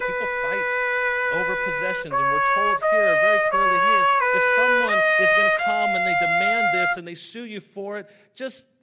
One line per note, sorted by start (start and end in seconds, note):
0.00 2.07 B4
2.10 2.80 C#5
2.81 3.51 D#5
3.51 4.20 C#5
4.20 4.88 B4
4.88 5.58 D#5
5.58 6.97 F5